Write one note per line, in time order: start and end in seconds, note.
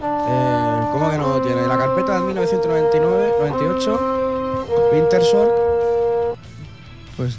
0.00 1.15 D4
1.22 2.33 C4
2.33 3.49 A#3
3.51 4.66 C4
4.66 6.35 A#3